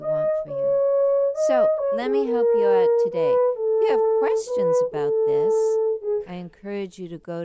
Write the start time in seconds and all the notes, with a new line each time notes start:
0.00 D#5
0.47 C#5
1.34 D#5
1.77 C#5
2.02 G#4
2.24 A#4
3.11 B4
3.55 A4
4.46 B4
4.92 A4
6.01 G#4